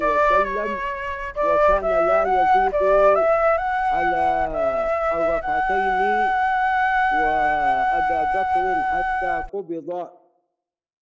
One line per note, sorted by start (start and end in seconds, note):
0.00 0.44 D5
0.44 1.34 C#5
1.35 1.80 D5
1.81 2.24 E5
2.24 2.69 F#5
2.72 3.15 D5
3.15 3.57 E5
3.57 4.47 F#5
4.52 5.41 E5
5.41 9.47 F#5